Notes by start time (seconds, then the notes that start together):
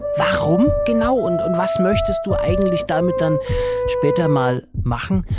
0.00 D5
1.15 E5
2.28 D5
2.89 C5
3.45 B4